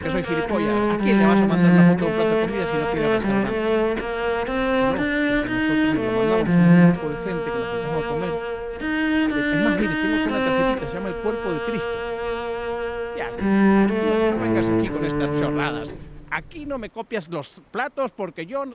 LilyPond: \new Staff \with { instrumentName = "cello" } { \time 4/4 \tempo 4 = 121 c'8 ais8 gis4 g4 f4 | a4 ais4 a8 g8 a4 | ais4 c'4 d'4 dis'4 | a4 f4 ais2~ |
ais4.~ ais16 dis'4 d'4 dis'16~ | dis'8. c'4 ais2~ ais16~ | ais2. g4 | a4 a,4 d2 | }